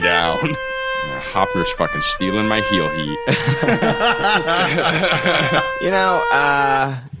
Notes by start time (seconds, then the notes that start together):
0.00 A4
0.23 B4
0.46 C5
1.33 B4
1.76 D5
2.19 C5
3.06 A#4
5.05 C5
5.90 A#4
6.57 A4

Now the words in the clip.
down. Uh, Hopner's fucking stealing my heel heat. You know, uh,